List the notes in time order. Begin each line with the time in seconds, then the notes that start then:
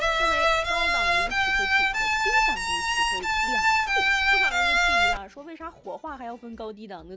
0.00 E5
0.64 F5
1.30 G5
1.93 A5
2.55 A#5
3.23 A5
3.86 G5
4.50 F5